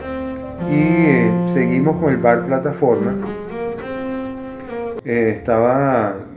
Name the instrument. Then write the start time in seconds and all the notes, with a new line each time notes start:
double bass
0.00 C4
0.59 F3
2.92 G3
3.24 G#3
3.50 A#3
3.80 C4
4.68 A#3